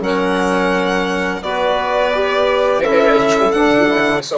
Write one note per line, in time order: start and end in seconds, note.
0.00 1.40 F#3
0.00 1.42 C#4
0.00 1.41 A#4
0.00 1.42 F#5
1.42 2.82 B3
1.42 2.13 F#4
1.42 2.83 B4
1.42 2.82 D5
2.14 2.84 G4
2.82 3.51 C#4
2.82 3.54 E4
2.82 4.20 A4
2.82 3.51 E5
3.51 4.20 D4
3.51 3.88 D4
3.51 4.20 F#5
3.88 4.20 E4